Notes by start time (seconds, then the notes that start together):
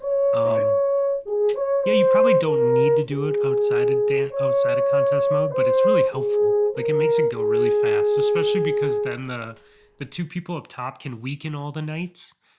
0.00 C#5
1.26 G#4
1.54 C#5
1.83 C5
2.44 A#4
3.10 G#4
4.30 C#5
5.50 C5
6.12 G#4
6.74 A#4
7.34 G#4